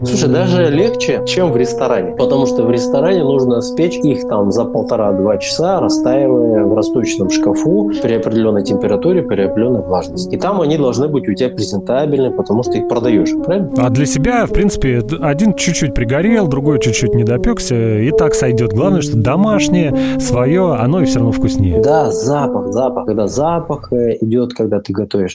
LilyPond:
\new Staff \with { instrumentName = "tuba" } { \time 4/4 \tempo 4 = 83 b,4 b4 ais4 b4~ | b2. cis'4 | dis'4 e'4 dis'4 cis'4 | b4 cis'4 fis2~ |
fis4 fis'8 f'8 dis'8 cis'8 c'4 | gis4 cis'4. b8 a8 gis8 | fis4 a4 d4 d'8 c'8 | b4 c'4 a4 b4 | }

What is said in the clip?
Слушай, даже легче, чем в ресторане. Потому что в ресторане нужно спечь их там за полтора-два часа, расстаивая в расточном шкафу при определенной температуре, при определенной влажности. И там они должны быть у тебя презентабельны, потому что их продаешь, правильно? А для себя, в принципе, один чуть-чуть пригорел, другой чуть-чуть не допекся, и так сойдет. Главное, что домашнее, свое, оно и все равно вкуснее. Да, запах, запах. Когда запах э, идет, когда ты готовишь.